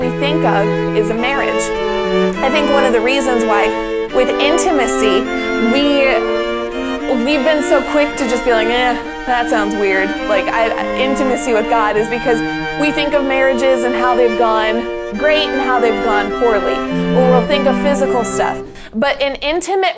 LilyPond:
<<
  \new Staff \with { instrumentName = "violin" } { \time 4/4 \tempo 4 = 103 b'2 cis''4 d''4 | e''8 d''8 cis''2 d''4 | e''4 f''4 d''4. dis''8 | f''2.~ f''8 g''8~ |
g''2~ g''8 f''4.~ | f''8 g''2 d''4.~ | d''2 g''4 f''4 | e''4 d''2 e''4 | }
  \new Staff \with { instrumentName = "violin" } { \time 4/4 gis'2 a'2 | b'4 a'2 g'4~ | g'4 f'2. | ais'1~ |
ais'4. c''2 ais'8~ | ais'1~ | ais'2 g'2~ | g'4 a'4 g'2 | }
  \new Staff \with { instrumentName = "viola" } { \time 4/4 e'2. fis'4 | e'2. d'4 | c'2 ais8 a8 ais8 c'8 | d'8 dis'8 f'8 d'8 dis'8 f'8 d'8 dis'8~ |
dis'2.~ dis'8 d'8~ | d'8 dis'2 f'4.~ | f'2 d'2 | c'4. b16 a16 b4 g4 | }
  \new Staff \with { instrumentName = "cello" } { \time 4/4 e2 a4 gis8 fis8 | gis4 a2 b4 | c'4 a4 ais2~ | ais8 c'8 d'8 ais8 c'8 d'8 ais8 dis'8~ |
dis'4 d'8 c'8 ais8 gis4 ais8~ | ais8 dis2 ais4.~ | ais2 b2 | c'4 f4 g4 c4 | }
>>